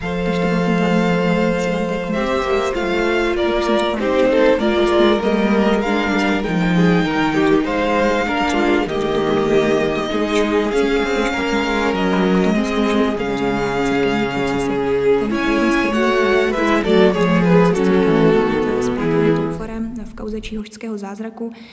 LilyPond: <<
  \new Staff \with { instrumentName = "violin" } { \time 4/4 \tempo 4 = 98 f''2.~ f''8 e''8~ | e''8 f''4 d''4 c''4 d''8~ | d''8 dis''4 f''4 g''4.~ | g''8 f''2 dis''4.~ |
dis''4. f''2 dis''8~ | dis''4. f''2~ f''8 | gis'4 gis''4 fis''4 e''8 d''8 | cis''8 b'8 a'2 gis'4 | }
  \new Staff \with { instrumentName = "violin" } { \time 4/4 c''1~ | c''4. ais'4 g'8 a'8 ais'8~ | ais'2. gis'8 ais'8 | g'8 c''4 ais'8 f'8 g'4.~ |
g'8 gis'2 ais'4.~ | ais'8 gis'2.~ gis'8~ | gis'4 cis''2 b'8 a'8 | gis'4 fis'2 e'4 | }
  \new Staff \with { instrumentName = "viola" } { \time 4/4 a'2.~ a'8 g'8~ | g'8 f'2 dis'4 f'8~ | f'8 ais4 d'4 dis'4.~ | dis'4. d'4 ais4.~ |
ais8 dis'4 cis'2~ cis'8~ | cis'8 c'4 cis'2~ cis'8~ | cis'4 e'4 fis'4 e'8 fis'8 | gis'4 cis'4 b2 | }
  \new Staff \with { instrumentName = "cello" } { \time 4/4 f2.~ f8 c'8 | ais8 a4 ais4 c'4 ais8 | gis8 g4 gis8 g8 f4 dis8~ | dis8 gis4 ais4 dis4.~ |
dis8 gis4 cis'8 c'8 ais8 gis8 fis8~ | fis8 gis4 cis2~ cis8~ | cis4 cis'4 a4 gis8 fis8 | f4 fis8 e8 dis8 b,8 e4 | }
>>